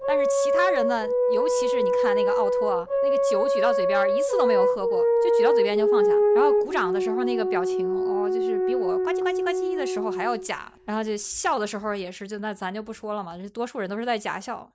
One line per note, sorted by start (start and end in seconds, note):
0.00 0.95 C#5
1.00 2.87 B4
2.87 4.29 C#5
4.29 4.77 B4
4.81 5.70 A#4
5.70 6.65 G#4
6.68 10.49 F#4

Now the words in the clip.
但是其他人呢，尤其是你看那个奥托啊，那个酒举到嘴边，一次都没有喝过，就举到嘴边就放下，然后鼓掌的时候那个表情，哦，就是比我呱唧呱唧呱唧的时候还要假，然后就笑的时候也是，就那咱就不说了嘛，就多数人都是在假笑。